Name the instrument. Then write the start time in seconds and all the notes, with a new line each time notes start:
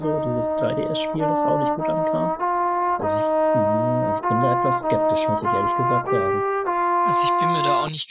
trombone
0.00 D#4
1.18 D4
1.78 D#4
2.39 F4
3.02 D#4
4.22 F4
4.82 D#4
5.44 F4
6.06 G4
6.65 F4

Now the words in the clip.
so, dieses 3DS-Spiel, das auch nicht gut ankam. Also ich, hm, ich bin da etwas skeptisch, muss ich ehrlich gesagt sagen. Also ich bin mir da auch nicht